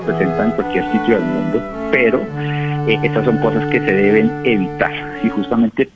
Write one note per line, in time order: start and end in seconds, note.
0.00 0.58 E3
0.00 0.58 B3
0.00 0.57 G#4
0.00 0.59 E5
0.58 0.86 B3
0.58 1.69 D4
0.58 1.73 B4
0.58 1.15 F#5
0.89 1.15 A3
1.15 1.72 G3
1.15 2.30 E5
1.69 2.28 A3
1.69 2.25 C#4
1.75 5.69 A4
2.28 5.11 D3
2.28 5.69 D4
2.28 5.69 F#5
5.12 5.68 C#4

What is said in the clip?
presenta en cualquier sitio del mundo, pero eh, estas son cosas que se deben evitar y justamente